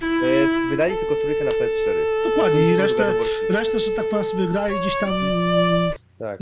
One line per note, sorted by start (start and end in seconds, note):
0.01 0.86 E4
0.87 4.68 A4
4.68 5.08 C#5
5.08 5.93 D5